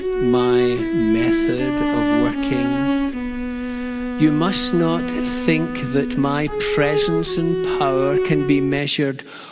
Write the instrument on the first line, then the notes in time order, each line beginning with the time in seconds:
viola
0.00 F#4
0.78 E4
1.58 D4
2.33 C#4
3.12 B3
6.47 G#4
7.25 F#4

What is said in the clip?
my method of working. You must not think that my presence and power can be measured